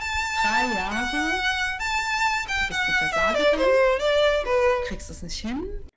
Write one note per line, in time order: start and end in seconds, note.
0.00 0.89 A5
0.91 1.79 F#5
1.79 2.46 A5
2.48 2.70 G5
2.70 3.12 F#5
3.12 3.34 E5
3.34 3.57 D5
3.57 3.99 C5
3.99 4.43 D5
4.45 4.89 B4